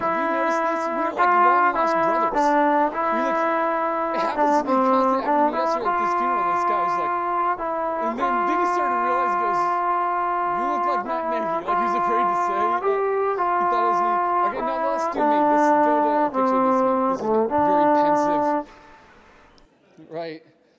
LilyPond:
\new Staff \with { instrumentName = "trombone" } { \time 4/4 \tempo 4 = 103 e'2 f'4 e'4 | d'4 e'2~ e'8 d'8 | c'4 d'8 e'8 f'2~ | f'4 e'4 f'2~ |
f'2. e'4 | f'2 g'4 f'4~ | f'4 e'4 d'2 | c'4. a8 d'2 | }